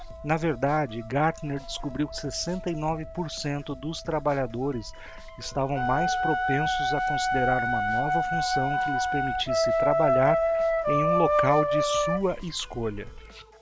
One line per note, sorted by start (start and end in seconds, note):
0.00 5.74 E5
5.74 9.43 F#5
9.46 10.83 E5
10.83 12.21 D5